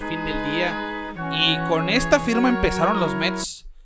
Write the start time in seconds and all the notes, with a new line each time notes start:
0.00 G#3 D#4 G#4 B4
1.15 E3 C#4 F#4 C#5
1.73 G#4
2.28 F#3 F#4 A#4
2.90 E4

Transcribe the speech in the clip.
fin del día. Y con esta firma empezaron los Mets.